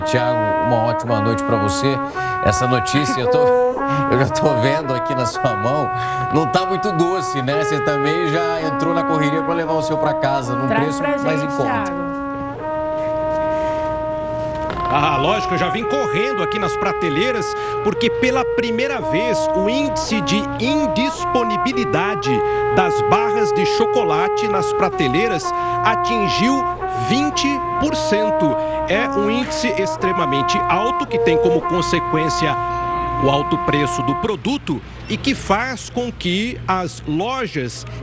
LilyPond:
\new Staff \with { instrumentName = "trombone" } { \time 4/4 \tempo 4 = 56 dis'4 cis'4 fis'4 b8 cis'8 | dis'8 e'8 fis'2 gis'4 | cis'4 dis'8. cis'2 dis'16~ | dis'4.~ dis'16 f'8 fis'8 gis'4~ gis'16~ |
gis'8. ais'4 dis'4 cis'8 dis'8 f'16~ | f'16 g'8 gis'2~ gis'8 fis'8 f'16~ | f'4 fis'8 f'8 dis'4 cis'8 dis'8 | f'4 ais8 f'2~ f'8 | }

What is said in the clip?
Tiago, uma ótima noite para você. Essa notícia eu, tô, eu já estou vendo aqui na sua mão, não está muito doce, né? Você também já entrou na correria para levar o seu para casa num Traz preço pra gente, mais em conta. Thiago. Ah, lógico, eu já vim correndo aqui nas prateleiras, porque pela primeira vez o índice de indisponibilidade das barras de chocolate nas prateleiras atingiu 20%. É um índice extremamente alto que tem como consequência o alto preço do produto e que faz com que as lojas